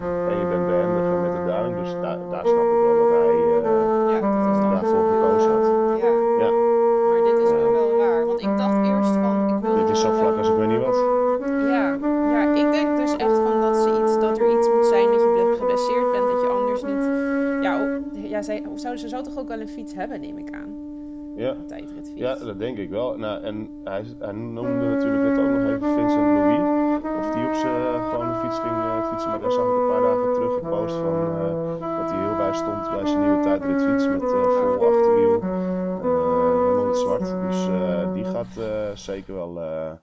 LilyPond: \new Staff \with { instrumentName = "bassoon" } { \time 4/4 \tempo 4 = 50 f2 ais4 a8 g8 | a4 ais2 g4 | a4 b8 cis'8 d'4 a4 | ais4 b4 cis'4 d'4~ |
d'1~ | d'8 cis'4 d'4 dis'4 e'8~ | e'8 b4 e4 e'4 d'8 | cis'8 b8 ais8 fis8 b4 fis4 | }